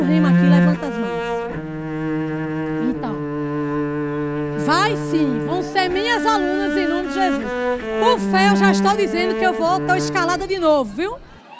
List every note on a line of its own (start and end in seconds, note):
0.00 0.74 F3
0.75 1.49 A#3
1.54 2.94 D#3
2.94 5.90 D3
5.93 7.04 D4
7.04 7.41 C#4
7.42 7.79 B3
7.81 8.16 A3
8.16 8.90 G3
8.91 9.64 A3
9.64 10.38 D3